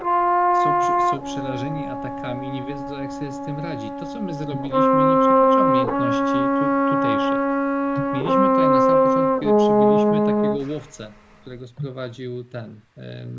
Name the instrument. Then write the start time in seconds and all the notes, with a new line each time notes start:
trombone
0.00 F4
1.17 C#4
4.70 C4
5.89 C#4
8.26 C4
9.41 G#3